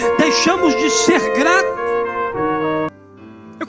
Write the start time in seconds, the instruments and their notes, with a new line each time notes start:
0.00 tuba A#3, trombone F4, horn A#4, trumpet C#5
0.56 tuba A3, horn C5, trumpet F5
0.89 horn A#4
1.13 trumpet D#5
1.20 horn C5
1.75 tuba A#3, horn A#4, trumpet C#5
2.04 trumpet C5
2.33 tuba D#3, trombone F#4, trumpet C#5
2.61 trombone D#4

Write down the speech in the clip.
deixamos de ser grato. Eu